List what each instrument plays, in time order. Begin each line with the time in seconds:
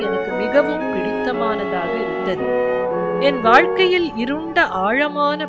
0.00 tuba A3, trombone C#4, horn C#5, trumpet F#5
0.28 tuba B3, trombone D#4, horn B4
0.53 horn A4
0.79 tuba C4, horn G#4, trumpet G#5
1.31 trombone C#4, tuba C#4, trumpet E5
1.83 tuba A#3, horn F#4
2.37 trombone B3, tuba B3, trumpet D#5
2.89 tuba F3, horn G#4, trumpet C#5
3.40 tuba F#3, trombone A#3, horn F#4